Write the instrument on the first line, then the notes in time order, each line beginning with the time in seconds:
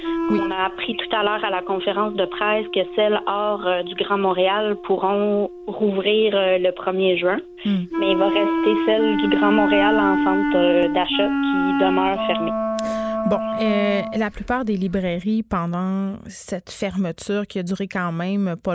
clarinet
0.00 E4
0.53 F4
7.90 E4
8.95 D4
11.09 C#4
12.12 A3